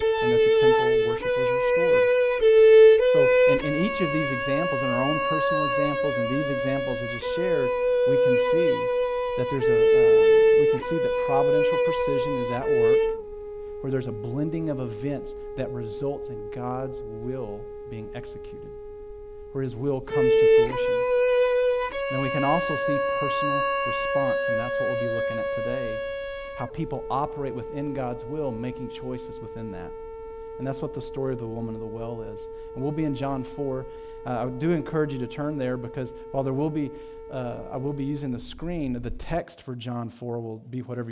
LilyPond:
\new Staff \with { instrumentName = "violin" } { \time 4/4 \tempo 4 = 50 a'4 b'4 a'8 b'8 cis''4~ | cis''2 b'2 | a'4 b'4. a'8 gis'4~ | gis'1~ |
gis'8. a'8 b'4 cis''4.~ cis''16~ | cis''2~ cis''16 a'4.~ a'16~ | a'1~ | a'1 | }